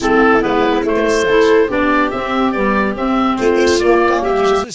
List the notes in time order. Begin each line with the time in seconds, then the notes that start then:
0.00 A3 C4 E4 A4
0.40 G#3 B3 B4
0.84 A3 C5
1.27 E4 A4
1.68 B3 D4 G4 D5
2.10 C4 E5
2.51 G3 B3 D5
2.95 C4 E5
3.37 A3 F4 C5
3.79 A#3 D5
4.21 G3 G4 E5